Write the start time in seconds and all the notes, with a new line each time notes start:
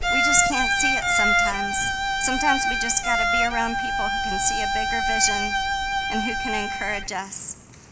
0.02 F5
0.51 G5
1.01 F5
1.53 G5
3.03 F5
3.50 G5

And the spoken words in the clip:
We just can't see it sometimes. Yeah. Sometimes we just got to be around people who can see a bigger vision and who can encourage us.